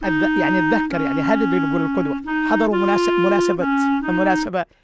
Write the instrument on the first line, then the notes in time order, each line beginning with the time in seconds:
clarinet
0.01 D#4
0.89 C#4
2.24 D#4
2.69 F4
3.58 C#4
4.01 D#4